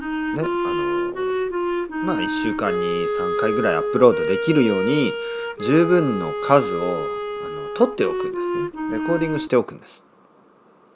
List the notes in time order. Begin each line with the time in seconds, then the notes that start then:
0.00 D#4
0.40 F4
1.13 F#4
1.49 F4
1.88 D#4
2.62 G#4
4.08 A#4
5.57 G#4
7.97 F#4
8.32 F4
8.73 D#4